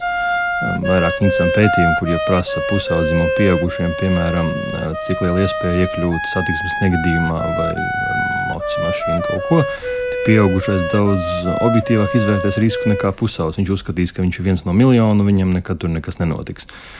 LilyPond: \new Staff \with { instrumentName = "clarinet" } { \time 4/4 \tempo 4 = 147 f''2 cis''4 c''4 | f''4 dis''4 cis''4 c''4~ | c''4 cis''2. | dis''2. gis''4~ |
gis''4 fis''4 e''4 fis''4~ | fis''4 d''4 e''8 d''8 cis''4 | b'2 cis''4 dis''4 | e''4 cis''2 b'4 | }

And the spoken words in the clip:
uh, vairāk interesanti pētījumi, kur jau prasa pusaudzim un pieaugušiem, piemēram, uh, cik liela iespēja iekļūt satiksmes negadījumā vai ar moci mašīnu kaut ko. Tad pieaugušais daudz objektīvāk izvērtēs risku nekā pusaudzis. Viņš uzskatīs, ka viņš ir viens no miljonu, viņam nekad tur nekas nenotiks.